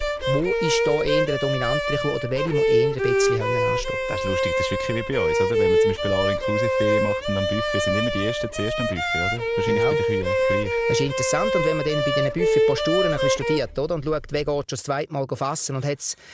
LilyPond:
\new Staff \with { instrumentName = "violin" } { \time 4/4 \tempo 4 = 141 d''8 c''8 ais'4. c''8 d''4~ | d''4. c''16 ais'16 a'4 g'4 | b'4 c''2. | ais'4 a'4 d''4 c''4~ |
c''4 d''2. | dis''4 f''4 ais'2 | c''4 ais'4 c''2 | d''4 a'4 d''4 c''8 ais'8 | }